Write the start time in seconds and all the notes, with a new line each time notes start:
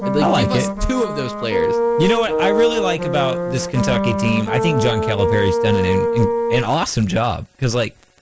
0.00 G3
0.75 G#3
1.49 A#3
2.27 D#3
2.97 F3
3.73 G3
4.45 A3
5.16 A#3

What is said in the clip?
Like, I like give us two of those players. you know what I really like about this Kentucky team. I think John Calipari's done an an, an awesome job because like